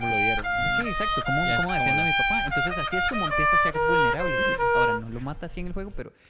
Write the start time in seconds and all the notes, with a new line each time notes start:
0.00 G5
0.43 F5
0.83 D#5
1.24 F5
1.68 G5
2.50 F5
2.70 D#5
2.91 F5
3.12 D#5
3.30 D5
3.73 A#4
4.18 C5
4.58 A#4